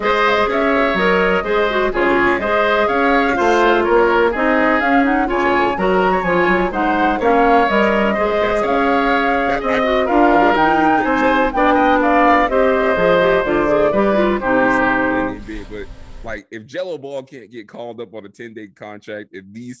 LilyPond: <<
  \new Staff \with { instrumentName = "flute" } { \time 4/4 \tempo 4 = 125 dis''4 e''4 dis''2 | cis''4 dis''4 f''2 | cis''4 dis''4 f''8 fis''8 gis''4 | ais''4 gis''4 fis''4 f''4 |
dis''2 f''2 | dis''4 f''4 g''4 gis''4 | g''4 f''4 dis''2 | d''2 c''2 | }
  \new Staff \with { instrumentName = "oboe" } { \time 4/4 c''4 cis''2 c''4 | gis'4 c''4 cis''4 c''4 | ais'4 gis'2 cis''4 | ais'8. cis''4~ cis''16 c''4 cis''4~ |
cis''4 c''4 cis''2 | dis''4 ais'2 c''4 | d''8 dis''8 d''4 c''2~ | c''4 b'4 g'2 | }
  \new Staff \with { instrumentName = "clarinet" } { \time 4/4 gis'2 ais'4 gis'8 fis'8 | f'4 gis'2 f'4~ | f'4 dis'4 cis'8 dis'8 f'4 | fis'4 f'4 dis'4 cis'4 |
ais'4 gis'2.~ | gis'8 fis'8 f'4 dis'2 | d'2 g'4 gis'8 g'8 | f'8 gis'8 g'8 f'8 dis'2 | }
  \new Staff \with { instrumentName = "bassoon" } { \time 4/4 gis4 cis'4 fis4 gis4 | cis4 gis4 cis'4 a4 | ais4 c'4 cis'4 cis4 | fis4 f8 fis8 gis4 ais4 |
g4 gis4 cis'2 | c'4 d'4 dis'4 c'4 | b2 c'4 f4 | d4 g4 c2 | }
>>